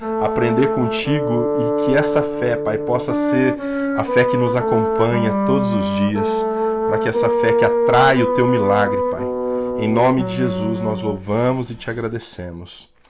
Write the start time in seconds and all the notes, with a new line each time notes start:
0.00 A3
1.03 D3
3.06 D4
3.57 C#4
4.04 B3
4.58 A3
5.09 G3
6.13 A3
7.12 A#3
8.14 B3
9.14 B2
10.16 F#3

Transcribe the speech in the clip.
aprender contigo e que essa fé, Pai, possa ser a fé que nos acompanha todos os dias, para que essa fé que atrai o teu milagre, Pai. Em nome de Jesus nós louvamos e te agradecemos.